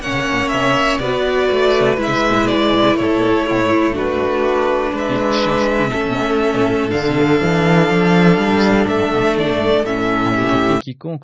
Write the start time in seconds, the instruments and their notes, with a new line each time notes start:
0.00 cello A#3, viola C#4, violin C#5 F#5
0.48 violin E5
0.98 cello B3, viola F#4, violin B4 D5
1.51 cello A3
1.97 cello G#3, viola E4, violin E5
2.46 violin D5
2.94 cello A3, violin C#5
3.01 violin A4
3.46 violin E4
3.92 viola D4, violin F#4 B4
4.92 cello G#3, violin B4 E5
5.90 cello A3, viola C#4, violin A4
6.90 cello D3, viola D4, violin F5
7.40 cello E3
7.89 cello F3
8.37 cello G3
8.87 cello A3, violin E5
9.38 violin D5
9.84 cello A2, viola C#4, violin E5
10.35 violin G4